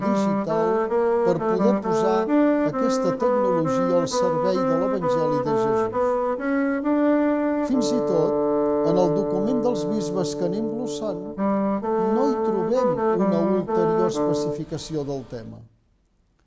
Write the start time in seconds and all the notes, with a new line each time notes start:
0.00 G3
0.48 A3
0.88 A#3
1.39 A3
1.57 G3
1.82 A3
2.26 D4
2.71 C4
3.18 B3
3.63 C4
4.10 B3
4.53 C4
5.00 B3
5.44 A3
5.91 B3
6.37 C#4
6.82 D4
7.71 D3
11.36 G3
11.81 A3
12.74 B3
12.95 A3
13.17 G3
13.67 A3
14.12 D3